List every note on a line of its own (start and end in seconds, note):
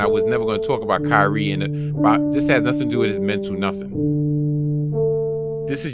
0.00 0.96 A3
0.96 1.94 D3
1.96 2.93 D4
2.93 3.91 G3
3.94 4.92 D3
4.92 5.87 A3